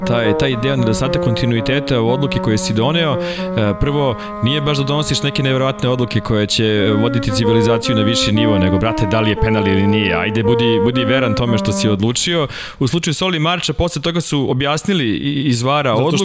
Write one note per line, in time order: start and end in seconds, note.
0.00 0.21 F#3
0.21 0.47 D#3
0.51 0.75 G#3
0.75 1.02 F#3
1.02 1.53 F3
1.53 2.05 C#3
2.05 3.09 F#3
3.09 3.35 F3
3.36 3.62 F#3
3.63 6.74 G#3
6.74 7.26 C#4
7.27 7.40 C4
7.41 7.80 A#3
7.83 8.33 C4
8.33 8.84 D4
8.84 9.34 D#4
9.34 10.39 A3
10.42 10.91 A#3
10.91 11.43 C4
11.45 11.97 G3